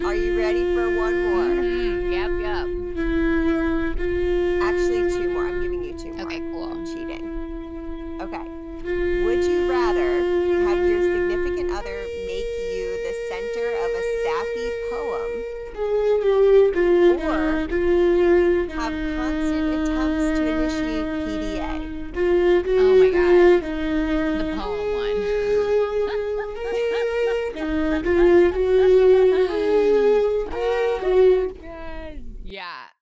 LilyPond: \new Staff \with { instrumentName = "viola" } { \time 4/4 \tempo 4 = 61 f'2. e'4 | f'2 e'2~ | e'4 f'2. | ais'1 |
gis'8 g'8 f'8 dis'8 f'4 dis'4~ | dis'2~ dis'8 f'8 fis'8 f'8 | dis'4 gis'2 ais'4 | dis'8 f'8 fis'4 gis'4 ais'8 fis'8 | }